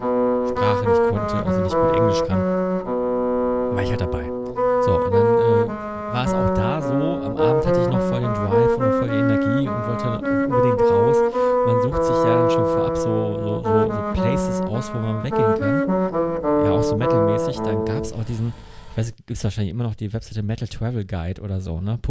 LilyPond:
\new Staff \with { instrumentName = "bassoon" } { \time 4/4 \tempo 4 = 106 b,4 b8 ais8 gis8 fis8 e4 | fis4 b,2. | b4 ais4 gis4 fis4 | cis4 dis8 f8 fis8 gis8 ais8 c'8 |
cis'4 gis4 cis'8 b8 ais4 | b4 e2. | a8 gis8 fis4 gis4 a8 cis'8 | fis8 e8 d4 e4 a,4 | }